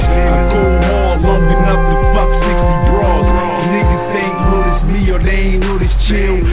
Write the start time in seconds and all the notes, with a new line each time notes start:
0.00 F3 C4 G#4 F5
1.21 E3 G4 C5 G5
2.40 F3 F4 A5
2.99 G3
3.58 G#3
4.19 F3 D5